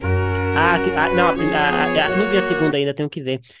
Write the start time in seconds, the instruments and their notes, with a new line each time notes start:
0.00 tuba F#2, viola C#4, trumpet F#4, violin A#4
0.68 tuba F#3
1.03 violin B4
1.35 tuba F3, trumpet G#4, violin C#5
1.67 viola B3
2.04 tuba F#3, viola A#3, trumpet F#4